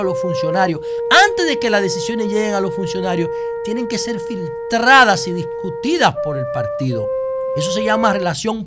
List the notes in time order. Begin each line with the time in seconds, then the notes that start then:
0.00 C5
0.73 A#4
6.13 D5
6.89 C5